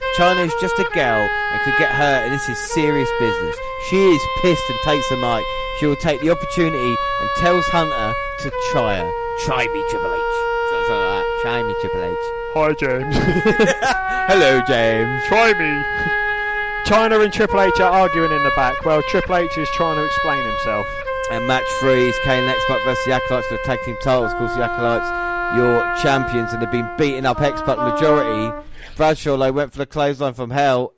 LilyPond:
\new Staff \with { instrumentName = "oboe" } { \time 4/4 \tempo 4 = 67 c''8 ais'8 gis'2 ais'4 | c''2. cis''4~ | cis''4. b'8 ais'2~ | ais'2~ ais'8 gis'4 fis'8~ |
fis'8 gis'2. ais'8 | cis''4 c''8 cis''2 c''8~ | c''2. f'4~ | f'2~ f'8 dis'8 d'4 | }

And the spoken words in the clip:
Chyna is just a girl and could get hurt, and this is serious business. She is pissed and takes the mic. She will take the opportunity and tells Hunter to try her. Try me, Triple H. Something like that. Try me, Triple H. Hi, James. Hello, James. Try me. Chyna and Triple H are arguing in the back. Well, Triple H is trying to explain himself. And match three is Kane and X-Pac versus the Acolytes for the tag team titles. Of course, the Acolytes, your champions, and they've been beating up X-Pac majority. Bradshaw though went for the clothesline from hell.